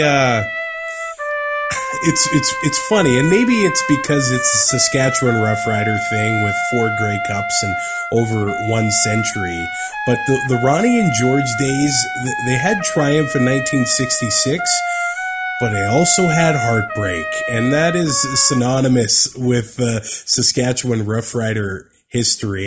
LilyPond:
\new Staff \with { instrumentName = "trumpet" } { \time 4/4 \tempo 4 = 103 e''2 d''4 c''4~ | c''4 b'4 c''4 d''4 | e''4 f''2.~ | f''2 fis''8 f''4. |
fis''4 gis''4 f''2 | fis''4 gis''4 dis''2~ | dis''4 f''4 fis''4 f''4~ | f''4 dis''2 cis''4 | }